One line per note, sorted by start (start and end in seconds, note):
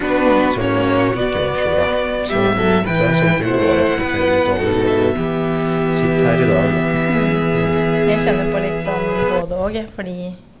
0.00 0.56 B3
0.00 0.56 D4
0.00 2.26 F#4
0.00 0.58 B4
0.56 1.13 A#3
0.56 1.15 C#4
0.56 1.15 C#5
1.14 2.28 B3
1.14 2.86 B3
1.14 2.29 D5
2.27 2.55 G3
2.27 2.55 G4
2.27 2.85 E5
2.55 2.83 F#3
2.55 2.84 A4
2.84 3.40 E3
2.84 4.56 E4
2.84 3.41 B4
2.84 3.42 G5
3.40 3.98 A3
3.40 3.98 C5
3.40 4.85 F#5
3.98 4.58 B3
3.98 4.55 B4
4.56 5.15 B2
4.56 5.13 D#4
4.56 5.15 A4
4.86 9.42 E5
5.13 9.15 E3
5.13 8.84 B3
5.13 7.12 G4
7.12 8.83 G#4
8.84 9.42 G#4
8.84 9.41 B4
9.17 9.42 B3